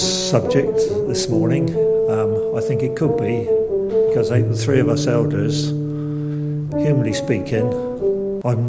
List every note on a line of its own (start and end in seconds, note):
0.00 0.42 F#3
0.44 0.65 B3
0.65 0.86 A3
0.88 1.05 G#3
1.05 1.27 F#3
1.30 1.73 E3
1.73 3.02 A3
3.04 3.45 A#3
3.45 3.66 A3
3.69 3.90 G3
3.90 4.32 A3
4.32 4.72 A2
4.72 6.67 D3
6.71 7.08 D4
7.08 7.51 C#4
7.56 7.99 B3
8.00 8.42 G3